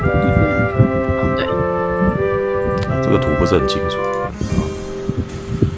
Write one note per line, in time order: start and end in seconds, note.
0.00 0.74 B3
0.00 1.43 G4
0.00 0.74 D5
0.00 0.72 F5
0.72 1.48 C4
0.72 2.16 C5
0.72 1.43 E5
1.45 2.14 F3
1.45 2.16 A4
1.45 2.89 D5
2.14 2.85 G3
2.14 3.95 G4
2.14 2.87 B4
2.87 3.57 C3
2.87 3.58 C5
2.87 3.57 E5
3.57 4.28 G3
3.57 4.30 B4
3.57 4.29 D5
3.96 4.30 F4